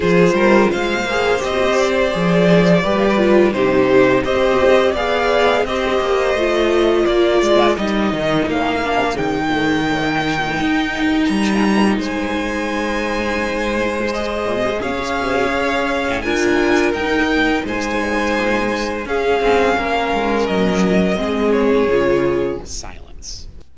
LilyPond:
<<
  \new Staff \with { instrumentName = "violin" } { \time 4/4 \tempo 4 = 85 c''4 f''4 dis''8 d''4.~ | d''4 c''4 dis''4 f''4 | dis''2 d''4 dis''4 | f''4 g''2. |
ais''4 gis''2. | dis''4 f''2 gis''4 | g''4 gis''2 f''4~ | f''4 dis''4. cis''4. | }
  \new Staff \with { instrumentName = "violin" } { \time 4/4 gis'8 ais'8 c''2. | b'4 g'4 c''4 d''4 | c''2 ais'2~ | ais'1~ |
ais'4 c''2.~ | c''4 cis''2 ais'4~ | ais'4 c''2 gis'4 | ais'2 gis'2 | }
  \new Staff \with { instrumentName = "viola" } { \time 4/4 f'4. gis'8 g'4 gis'4 | g'8 f'8 dis'4 g'4 gis'4 | g'4 f'2 dis'4~ | dis'8 d'8 dis'2.~ |
dis'1 | gis'2. f'4 | dis'2. cis'4~ | cis'2 c'4 f'4 | }
  \new Staff \with { instrumentName = "cello" } { \time 4/4 f8 g8 gis8 ais8 c'4 f4 | g4 c4 c'4 b4 | c'8 ais8 a4 ais8 gis8 g8 dis8 | ais4 dis2 dis'4 |
g4 gis2.~ | gis4 cis'2 d'4 | dis'4 gis2 cis'8 c'8 | ais8 gis8 fis4 gis4 cis4 | }
>>